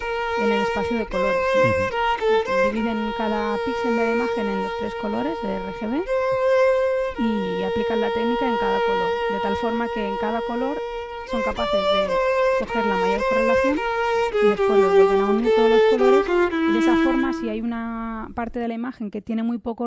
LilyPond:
\new Staff \with { instrumentName = "violin" } { \time 4/4 \tempo 4 = 109 ais'2 c''4. ais'8 | a'8 c''8 ais'2.~ | ais'2. c''4~ | c''4 ais'2.~ |
ais'1~ | ais'8 c''8 d''4 c''4 ais'4 | c''4 ais'4 gis'8 g'4. | a'4 g'8 f'8 e'2 | }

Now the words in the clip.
en el espacio de colores, ¿no? Dividen cada píxel de la imagen en los tres colores de RGB y aplican la técnica en cada color, de tal forma que en cada color son capaces de coger la mayor correlación y después los vuelven a unir todos los colores y de esa forma si hay una parte de la imagen que tiene muy poco